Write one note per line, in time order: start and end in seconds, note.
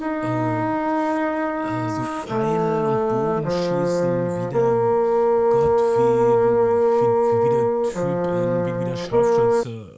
0.00 2.26 D#4
2.28 3.42 A3
3.44 4.52 F3
4.52 7.91 A#3
7.94 9.07 F3
9.11 9.63 A#3